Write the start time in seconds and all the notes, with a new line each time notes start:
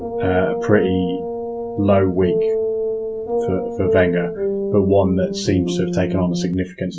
0.00 A#3
2.20 A3
3.26 A#3
3.81 A3
4.35 G3
5.45 F3